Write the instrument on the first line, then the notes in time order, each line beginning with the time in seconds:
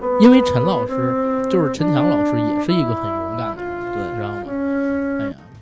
bassoon
0.00 B3
0.87 C4
1.77 D4
2.67 E4
3.56 F4
4.45 C#4